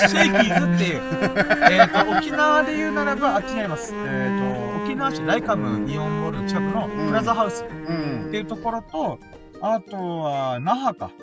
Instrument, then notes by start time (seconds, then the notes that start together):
cello
0.00 G3
0.46 F3
0.92 C4
1.39 D4
1.85 D#4
2.28 C4
2.73 G#3
3.17 C#4
3.41 C4
3.65 A#3
3.88 G#3
4.09 G3
4.55 G#3
4.96 D#3
5.45 G#2
5.88 G#3
6.35 G3
6.81 G#3
7.25 A#3
7.71 D#3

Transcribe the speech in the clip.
シェイキーズっていう。えっと、沖縄で言うならば、あっちにあります。えっ、と、沖縄市ライカムイオンモールの近くのプラザハウスっうんて。いうところと、あとは、那覇か。